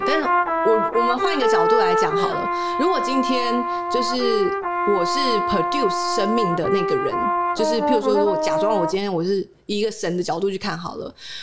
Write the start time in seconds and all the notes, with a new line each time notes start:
0.00 G4
0.23 F4
0.46 E4
0.93 F4
1.17 G4
1.41 A4
2.09 G4
2.32 F4
4.18 G4
4.63 F4
6.63 G4
7.11 F4
7.57 D#4
7.79 D4
8.02 C4
8.13 D4
8.24 D#4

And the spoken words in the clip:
但是 我我们换一个角度来讲好了，如果今天就是我是 produce 生命的那个人，就是譬如说，如果假装我今天我是一个神的角度去看好了。